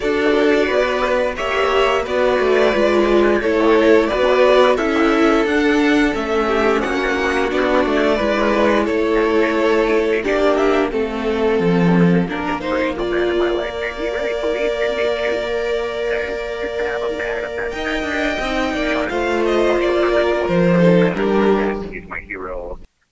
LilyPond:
<<
  \new Staff \with { instrumentName = "violin" } { \time 4/4 \tempo 4 = 88 d''2 e''4 d''4~ | d''4 cis''4 d''4 e''4 | fis''4 e''4 fis''4 d''4~ | d''4 cis''2 d''8 e''8 |
f''1~ | f''1~ | f''2 g''2 | f''8 dis''8 d''4 c''4 ais'4 | }
  \new Staff \with { instrumentName = "violin" } { \time 4/4 a'4 b'4 cis''4 b'4~ | b'4 a'4 b'4 a'4~ | a'4. g'8 fis'2 | b'4 a'2 g'4 |
a'2 ais'8 c''8 d''4~ | d''1~ | d''2 dis''4. d''8 | c''4. ais'4 a'8 g'4 | }
  \new Staff \with { instrumentName = "viola" } { \time 4/4 fis'2 g'4 fis'4 | f'4 e'4 fis'4 e'4 | d'4 cis'2 d'4 | e'2. d'4 |
c'2 d'8 dis'8 f'4 | ais'1~ | ais'2. dis'4 | f'2~ f'8 dis'8 d'4 | }
  \new Staff \with { instrumentName = "cello" } { \time 4/4 d'4 b4 ais4 b8 a8 | gis4 a4 b4 cis'4 | d'4 a4 ais4 b8 a8 | gis4 a2 ais4 |
a4 f4 ais2~ | ais1~ | ais2 dis'8 d'8 c'8 ais8 | a4 ais4 f4 g4 | }
>>